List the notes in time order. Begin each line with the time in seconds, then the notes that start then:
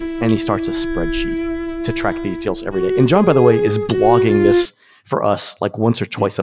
0.00 E4
2.71 F#4
3.11 G#4
3.91 F#4
4.28 F4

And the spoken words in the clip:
and he starts a spreadsheet to track these deals every day. And John, by the way, is blogging this for us like once or twice a